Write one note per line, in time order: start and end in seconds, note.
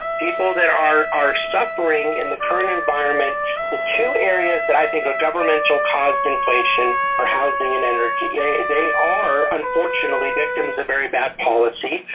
0.00 2.39 E5
2.39 3.56 D5
3.56 5.36 E5
5.38 5.97 D5
5.97 8.37 C#5
8.37 9.57 D5
9.62 10.82 B4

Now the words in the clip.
people that are, are suffering in the current environment, the two areas that I think are governmental caused inflation are housing and energy. They, they are, unfortunately, victims of very bad policy.